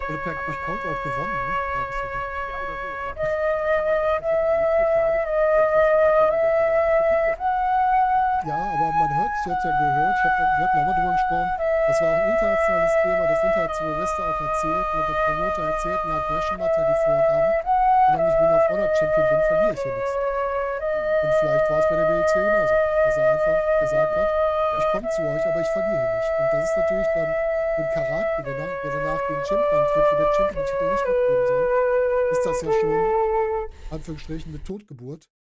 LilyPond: \new Staff \with { instrumentName = "flute" } { \time 4/4 \tempo 4 = 57 cis''2. dis''4 | e''4 dis''4 e''4 fis''4 | gis''4 fis''2 e''4~ | e''4 dis''2~ dis''8. e''16~ |
e''8. fis''8 e''8 dis''4 cis''4 dis''16~ | dis''2.~ dis''8. e''16~ | e''2. cis''4 | d''4 cis''8 b'4. a'4 | }